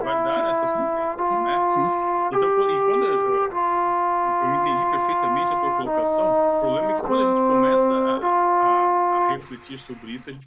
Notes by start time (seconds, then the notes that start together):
0.00 E4
1.17 F4
2.32 G4
3.50 F4
5.84 D#4
7.06 C4
8.21 F4